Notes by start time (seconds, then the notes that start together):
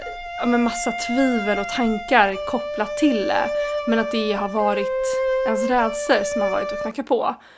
0.00 F5
2.32 D5
4.58 C5
5.76 D5